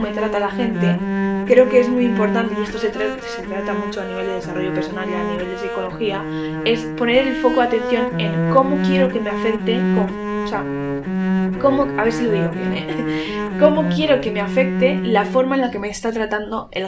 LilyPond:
\new Staff \with { instrumentName = "cello" } { \time 4/4 \tempo 4 = 122 gis4 g8 f8 g4 gis4 | g4 gis8 ais8 c'8 ais8 gis4 | ais4 dis4 gis4 ais4 | dis2~ dis8 dis'4 b8~ |
b8 e4 fis4 gis4 fis8~ | fis8 gis4 cis4 fis4 b,8 | cis8 dis8 e8 fis8 dis4 gis8 fis8 | f8 cis8 fis2. | }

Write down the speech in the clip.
me trata la gente, creo que es muy importante, y esto se, se, trata mucho a nivel de desarrollo personal y a nivel de psicología, es poner el foco de atención en cómo quiero que me afecte, con, o sea, cómo, a ver si lo digo bien, ¿eh? cómo quiero que me afecte la forma en la que me está tratando el